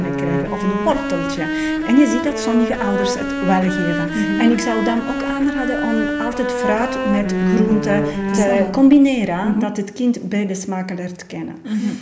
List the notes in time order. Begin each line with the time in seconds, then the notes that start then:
0.00 C#3
0.46 G#3
0.92 C#4
1.37 D#4
1.81 E4
2.28 A3
2.75 B3
3.18 C#4
3.64 D4
4.08 D#4
4.54 E4
4.97 C#4
5.44 D4
6.32 B3
6.78 C4
7.24 F#3
7.68 D3
8.13 G3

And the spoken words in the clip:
mee krijgen, of een worteltje. En je ziet dat sommige ouders het wel geven. Mhm. En ik zou dan ook aanraden om altijd fruit met groente te combineren, Mhm. dat het kind beide smaken leert kennen.